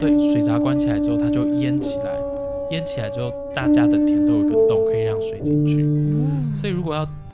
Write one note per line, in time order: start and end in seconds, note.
0.00 1.79 D4
1.82 3.61 C#4
3.61 4.49 D4
4.49 5.39 A3
5.41 6.31 D3